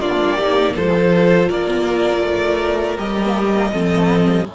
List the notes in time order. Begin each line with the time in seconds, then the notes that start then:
0.00 A#3 D4 F4 D5
0.36 D#4 G4
0.74 F3 F4 A4 C5
1.48 A#3 A#4 D5
2.23 A3
2.97 G3 G4 D#5
3.72 F3 C4 A4